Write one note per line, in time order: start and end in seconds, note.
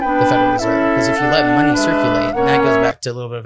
0.00 0.60 B3
0.00 0.58 D4
0.00 0.58 B4
0.00 0.58 G5
0.58 1.18 C#4
0.58 1.16 E4
0.58 1.72 A4
0.58 1.16 E5
1.16 2.36 D4
1.16 1.77 D4
1.16 1.74 F#5
1.72 2.33 G#3
1.72 2.31 B4
1.72 2.32 E5
2.32 2.91 A#3
2.32 2.91 C#4
2.32 2.91 C#5
2.32 2.61 F#5
2.63 2.91 E5